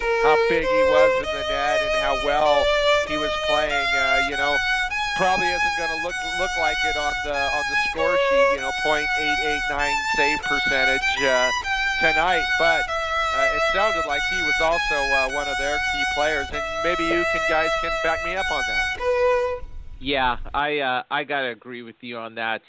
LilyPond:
\new Staff \with { instrumentName = "violin" } { \time 4/4 \tempo 4 = 98 ais'4 c''4 dis''2 | d''4 dis''4 f''4 fis''4 | gis''2 fis''2 | gis''4 cis''4 fis''2 |
a''4 fis''4 g''16 b''8. g''4 | fis''4 e''2 fis''4 | gis''4 fis''2 e''4~ | e''2 fis''4 b'4 | }